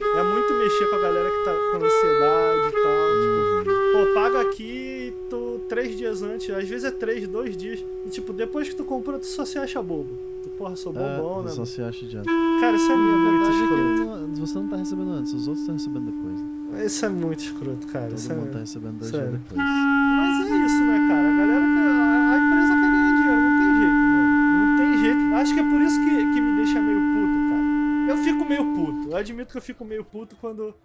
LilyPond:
\new Staff \with { instrumentName = "clarinet" } { \time 4/4 \tempo 4 = 66 gis'2 a'4 gis'4 | g'4 fis'2.~ | fis'1~ | fis'4. e'2 d'8~ |
d'1~ | d'4. cis'4 d'4.~ | d'1~ | d'1 | }